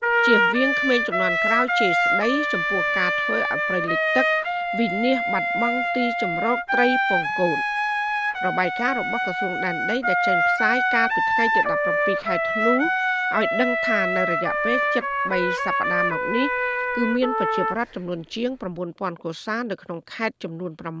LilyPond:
\new Staff \with { instrumentName = "trumpet" } { \time 4/4 \tempo 4 = 108 ais'4 d''4 e''4 f''4 | d''2. dis''4 | f''1 | g''4 gis''2 fis''4~ |
fis''2 f''4 fis''4 | a''4 d''4 e''4 fis''4 | e''2 d''4 cis''8 b'8 | cis''8 d''8 b'2 a'4 | }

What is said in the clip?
ជៀសវាងក្មេងចំនួនក្រោយជេរស្ដីចំពោះការធ្វើឲ្យប្រៃលិចទឹកវិនិច្ឆ័យបាត់បង់ទីជម្រកត្រីពងកូនរបាយការណ៍របស់ក្រសួងដែនដីដែលចេញផ្សាយកាលពីថ្ងៃទី 17ខែធ្នូឲ្យដឹងថានៅរយៈពេល 73សប្តាហ៍មកនេះ គឺមានប្រជាប្រដ្ឋចំនួនជាង 9000កុសានៅក្នុងខេត្តចំនួន